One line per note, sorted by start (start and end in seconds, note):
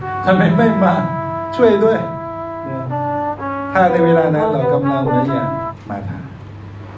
0.00 0.48 F#4
0.48 2.89 E4
2.89 3.37 D4
3.38 3.85 C#4
3.85 4.34 B3
4.35 4.58 A3
4.58 4.81 B3
4.81 5.05 C#4
5.07 5.27 D4
5.27 5.75 E4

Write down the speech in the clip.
ทำไมไม่มาช่วยด้วยถ้าในเวลานั้นเรากำลังเหมือนอย่างมาทา